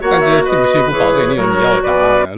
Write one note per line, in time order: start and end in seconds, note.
0.00 0.47 A#3
0.00 0.90 F#4
0.00 0.44 C#5
0.00 0.20 F#5
0.20 0.43 E5
0.44 0.89 B3
0.44 1.35 B4
0.44 0.90 D#5
0.89 1.35 E3
0.89 1.36 G#4
0.89 1.82 C#5
1.36 1.82 F#3
1.36 2.25 F#4
1.36 1.82 A#4
1.82 2.25 B3
1.82 2.25 B4
1.82 2.25 D5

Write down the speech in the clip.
但这些伺服器不保证一定有你要的答案。